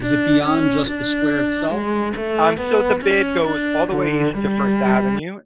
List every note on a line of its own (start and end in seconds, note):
0.02 0.43 D4
0.43 0.86 C#4
0.87 1.70 D4
1.70 2.13 G#3
2.16 2.57 A3
2.57 3.00 B3
3.01 3.44 C#4
3.44 3.88 D4
3.92 4.33 D3
4.33 5.19 G3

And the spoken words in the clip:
Is it beyond just the square itself? Um, so the bid goes all the way east to First Avenue